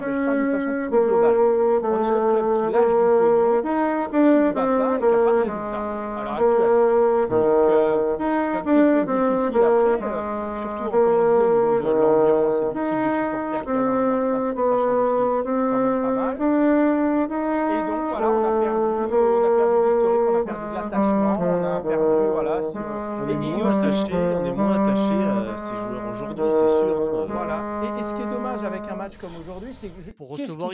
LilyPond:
\new Staff \with { instrumentName = "bassoon" } { \time 4/4 \tempo 4 = 66 cis'4 ais4 a4 ais4 | dis'8 d'8 c'8 ais8 gis4 ais4 | dis4 dis'8 d'8 c'8 ais8 gis4 | ais4 dis4 dis'4 c'4 |
b4 c'4 d'4 dis'4 | a4 ais4. gis8 g8 f8 | dis4 gis4 g8 f8 g4 | gis4 dis4 gis2 | }